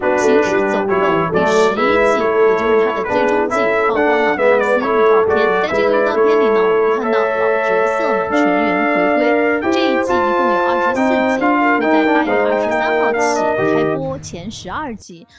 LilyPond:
<<
  \new Staff \with { instrumentName = "trumpet" } { \time 4/4 \tempo 4 = 137 b'2 cis''4 d''4 | e''4 cis''2 b'4 | e''4 fis''4 e''8 d''8 cis''4 | d''4 e''8 d''8 cis''2 |
e''2. f''4~ | f''2 g''4 a''4~ | a''4 g''4 f''4 g''4 | f''8 g''16 gis''16 g''4 f''8 dis''4. | }
  \new Staff \with { instrumentName = "horn" } { \time 4/4 fis'4 g'2 a'4 | b'4 a'2 gis'4 | a'2 b'4 a'4~ | a'4 b'4 a'2 |
cis''2. d''4~ | d''2 c''2~ | c''2~ c''8 ais'4. | c''4 ais'2. | }
  \new Staff \with { instrumentName = "trombone" } { \time 4/4 d'2 e'4 a4 | e'2. d'4 | e'4 d'4 b4 e'4 | fis'4 e'2. |
a'1~ | a'4 ais'4 g'4 f'4~ | f'4 dis'4 f'4 dis'8 d'8 | dis'2 d'4 g'4 | }
  \new Staff \with { instrumentName = "tuba" } { \time 4/4 b8 a8 g4 fis8 e8 fis4 | gis4 a2 b4 | cis'4 d'4 gis4 a4 | gis8 fis8 gis4 a2~ |
a2. d'4~ | d'2 e'4 f'4~ | f'4 c'4 d'4 dis'4 | gis4 ais2 dis4 | }
>>